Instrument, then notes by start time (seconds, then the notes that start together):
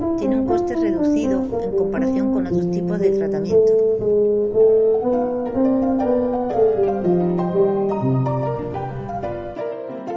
tuba
0.00 E4
0.22 C4
0.48 F4
0.73 E4
0.97 D4
1.23 C4
1.51 A#3
1.71 G3
1.95 C4
2.50 F3
2.98 G3
3.49 A3
3.99 G#3
4.53 A3
5.02 B3
5.54 C4
6.03 B3
6.54 A3
6.75 G3
7.03 F3
7.53 G3
8.01 C3